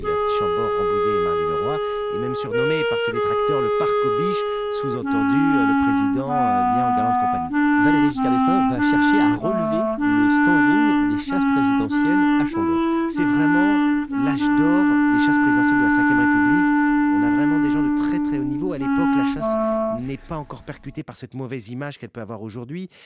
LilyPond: \new Staff \with { instrumentName = "clarinet" } { \time 4/4 \tempo 4 = 96 gis'1 | ais'4 gis'2. | cis'2 b2 | d'4 c'4 d'4 a4 |
d'2 cis'4 d'4 | e'4 d'4. cis'8 d'4~ | d'1~ | d'2 cis'4 a4 | }